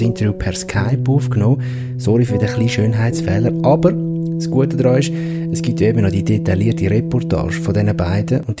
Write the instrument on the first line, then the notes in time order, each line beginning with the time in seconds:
tuba
0.00 F#3
0.75 B2
2.28 B3
3.08 E3